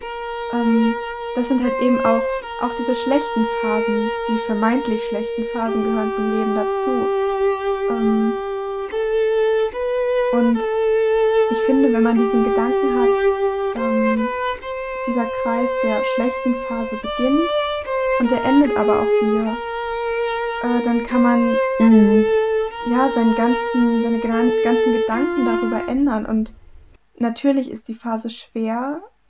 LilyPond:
\new Staff \with { instrumentName = "violin" } { \time 4/4 \tempo 4 = 74 ais'2 c''4 ais'4~ | ais'2. g'4~ | g'2. a'4 | b'4 a'2 g'4~ |
g'4 c''8 b'8 c''2~ | c''4 d''4 c''8 ais'8 gis'4 | ais'2 c''4 a'4 | ais'2 a'4 f'4 | }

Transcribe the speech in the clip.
ähm, das sind halt eben auch, auch diese schlechten Phasen, die vermeintlich schlechten Phasen gehören zum Leben dazu. Ähm, und ich finde, wenn man diesen Gedanken hat, ähm, dieser Kreis der schlechten Phase beginnt und der endet aber auch wieder, äh, dann kann man mhm. ja seinen ganzen, seine ganzen Gedanken darüber ändern. Und natürlich ist die Phase schwer